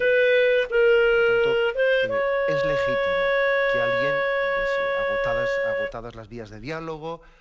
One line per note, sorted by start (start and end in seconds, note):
0.00 0.67 B4
0.70 1.74 A#4
1.74 2.08 C5
2.08 5.92 C#5